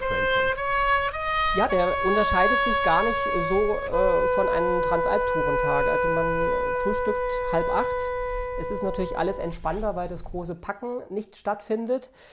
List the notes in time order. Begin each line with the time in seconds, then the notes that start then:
0.00 C5
0.56 C#5
1.12 D#5
1.68 C#5
3.91 B4